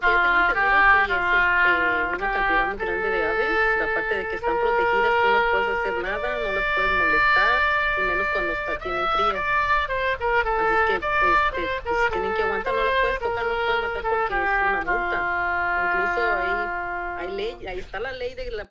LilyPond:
\new Staff \with { instrumentName = "oboe" } { \time 4/4 \tempo 4 = 109 f'4 g'4 f'2 | g'4 a'2. | ais'2. d''4~ | d''1 |
e''4 d''4 c''8 ais'8 a'4 | d''4 c''8 ais'8 a'4 c''4 | ais'4. a'8 g'4 f'4~ | f'1 | }